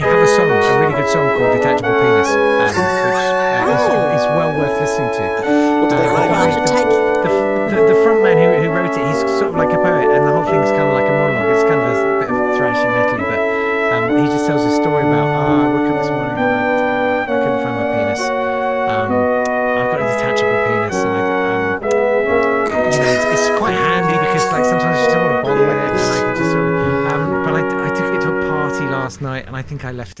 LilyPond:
<<
  \new Staff \with { instrumentName = "trumpet" } { \time 4/4 \tempo 4 = 66 dis''4 e''4 fis''8 gis''8 a''4 | gis''2 fis''2 | e''2~ e''8 d''4 e''8~ | e''4. d''4 e''4 fis''8~ |
fis''2 g''4 fis''4~ | fis''4 dis''4 e''4 fis''4 | e''4 dis''4 cis''4 dis''4 | b'2 ais'2 | }
  \new Staff \with { instrumentName = "horn" } { \time 4/4 b'8 ais'8 gis'4 a'8 b'8 cis''4 | d''4 a'2 b'4~ | b'8 a'4. g'8 fis'4 b'8~ | b'8 a'8 g'8 fis'8 b'8 a'4.~ |
a'2 b'4 cis''8 d''8 | cis''4 b'2 ais'4 | gis'4 fis'8 gis'8 ais'4 b'4 | dis'4 gis'4 fis'2 | }
  \new Staff \with { instrumentName = "trombone" } { \time 4/4 gis'8 fis'8 e'8 dis'16 d'16 cis'4 fis'4~ | fis'4 e'4 d'2~ | d'8 cis'8 b8 cis'4 d'4.~ | d'8 cis'4 d'4 e'4 d'8~ |
d'2. cis'4 | fis'2 gis'4 cis'4 | b8 cis'8 dis'8 e'8 fis'2 | gis'4 cis'2. | }
  \new Staff \with { instrumentName = "tuba" } { \time 4/4 gis4 cis'8 b8 a8 gis8 fis4 | b4 cis'4 d'8 cis'8 b8 a8 | g8 a4. ais8 b8 a8 g8~ | g8 a4 b4 cis'4 d'8~ |
d'8 d8 d'8 cis'8 b4 ais4~ | ais4 b4 gis4 fis4 | gis8 ais8 b4 fis4 b8 ais8 | gis8 fis8 e8 cis8 fis2 | }
>>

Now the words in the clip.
have a song, a really good song called "Detachable Penis," um, which uh, Oh. is, is well worth listening to. What did they Uh, write? well, I should the, take- the, the the front man who who wrote it. He's sort of like a poet, and the whole thing's kind of like a monologue. It's kind of a th- bit of thrashy, metally, but um, he just tells a story about. Ah, I woke up this morning and I uh, I couldn't find my penis. Um, I've got a detachable penis, and I um, you know, it's, it's quite handy because like sometimes I just don't want to bother Yeah. with it, and I can just sort of. Um, but I I took it to a party last night, and I think I left